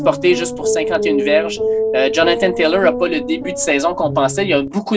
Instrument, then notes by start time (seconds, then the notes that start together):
tuba
0.00 C#4
0.30 B3
0.62 A3
0.93 G#3
1.56 A3
2.20 A#3
2.81 B3
3.41 C#4
4.03 C#3